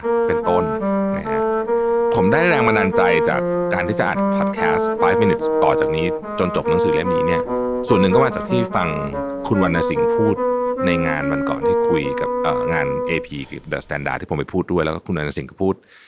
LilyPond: \new Staff \with { instrumentName = "bassoon" } { \time 4/4 \tempo 4 = 145 ais4 a4 g4 a4 | ais2 a4 ais4 | f2 g4 a4 | ais4 dis2 gis4 |
ais4 b4 b,4 b8 ais8 | gis8 fis8 gis4 cis4 cis'8 b8 | ais4 b4 c'4 cis'4 | ais4 b2. | }